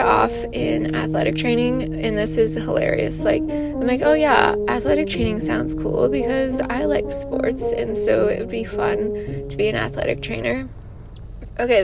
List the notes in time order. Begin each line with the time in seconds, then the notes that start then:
0.00 A#3
0.57 D#3
3.19 D#4
3.48 D4
3.73 C4
4.02 A#3
4.27 G#3
4.83 G3
5.13 F3
5.37 D#3
5.94 G#3
6.19 A#3
6.51 C4
6.77 G#3
7.04 C#4
7.30 C4
7.60 A#3
7.86 G#3
8.16 F#3
8.70 G#3
9.26 C#3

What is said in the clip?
off in athletic training and this is hilarious. Like I'm like, "Oh yeah, athletic training sounds cool because I like sports and so it would be fun to be an athletic trainer." Okay,